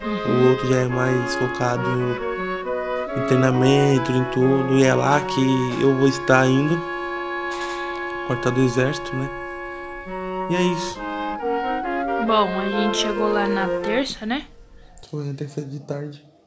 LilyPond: <<
  \new Staff \with { instrumentName = "flute" } { \time 4/4 \tempo 4 = 137 dis''2 cis''2~ | cis''2 dis''4 e''4 | fis''4 gis''2 ais''4~ | ais''4 gis''2.~ |
gis''1~ | gis''2. ais''4~ | ais''4 gis''4 fis''4 f''4 | dis''4 f''8 dis''8 cis''4 c''4 | }
  \new Staff \with { instrumentName = "oboe" } { \time 4/4 c''2 gis'2 | ais'8 b'8 cis''4 b'4 cis''4 | b'2 cis''2~ | cis''1~ |
cis''1~ | cis''1~ | cis''4 c''4 ais'4 gis'8 ais'8 | c''2~ c''8 ais'4 a'8 | }
  \new Staff \with { instrumentName = "clarinet" } { \time 4/4 gis'2 f'2 | fis'2. gis'4 | fis'4 e'8 fis'8 gis'4 fis'4~ | fis'4 f'2.~ |
f'1~ | f'2. fis'4 | f'4 dis'4 cis'8 dis'8 f'8 g'8 | gis'8 fis'8 f'2. | }
  \new Staff \with { instrumentName = "bassoon" } { \time 4/4 gis2 cis2 | fis8 gis8 ais8 fis8 b4 cis'4 | dis'4 e'4 f4 fis4~ | fis4 cis'2.~ |
cis'1~ | cis'2. fis4~ | fis4 gis4 ais8 c'8 cis'4 | gis4 a4 ais4 f4 | }
>>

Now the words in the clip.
Uhum. O outro já é mais focado em treinamento, em tudo. E é lá que eu vou estar indo. Quartel do Exército, né? E é isso. Bom, a gente chegou lá na terça, né? Foi na terça de tarde.